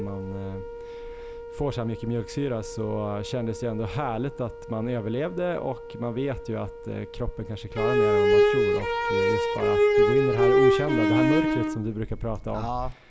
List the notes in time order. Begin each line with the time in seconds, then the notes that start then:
0.00 A#4
7.76 G#4
8.81 A#4
9.59 G#4
10.36 G4
10.87 D#4